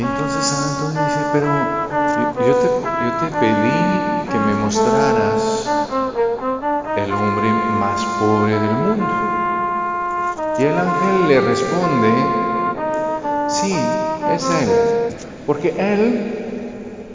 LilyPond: \new Staff \with { instrumentName = "trombone" } { \time 4/4 \tempo 4 = 127 cis'2 d'4 e'4 | d'4 b4 e'4 d'4~ | d'4 cis'4 a2 | d'8 c'8 ais8 c'8 d'8 dis'8 f'4~ |
f'2 e'4 f'4~ | f'2 dis'4 f'4 | g'4 f'2 dis'4 | d'4 dis'4 d'8 c'8 ais4 | }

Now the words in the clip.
entonces San Antonio dice, pero yo te, yo te pedí que me mostraras el hombre más pobre del mundo. Y el ángel le responde, sí, es él, porque él